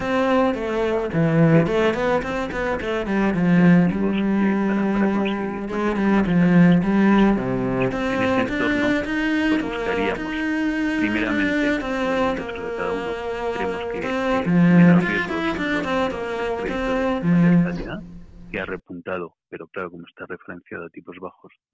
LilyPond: \new Staff \with { instrumentName = "cello" } { \time 4/4 \tempo 4 = 108 c'4 a4 e4 a8 b8 | c'8 b8 a8 g8 f4 g4~ | g2~ g16 gis8 g8 f8.~ | f16 g4 c4 c'4 d'8.~ |
d'16 dis'4 ais4 dis'4.~ dis'16~ | dis'16 d'4 c'4 ais4.~ ais16~ | ais4~ ais16 c'8. f4 f'8 e'8 | d'8 c'8 ais4 c'4 f4 | }